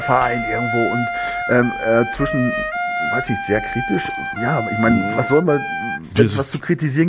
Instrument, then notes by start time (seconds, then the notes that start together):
trumpet
0.00 F5
1.62 G5
2.18 D#5
2.71 F5
3.26 G5
4.35 F5
5.47 G5